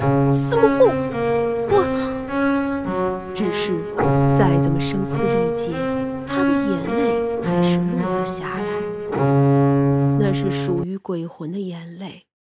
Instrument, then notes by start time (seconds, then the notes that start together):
double bass
0.00 C#3
0.56 C#4
0.84 C4
1.12 A#3
1.72 C4
2.28 C#4
2.85 F#3
3.41 G#3
4.02 C#3
5.14 A#3
5.71 C4
6.27 C#4
6.86 A#3
7.44 F3
8.01 F#3
8.56 G#3
9.16 C#3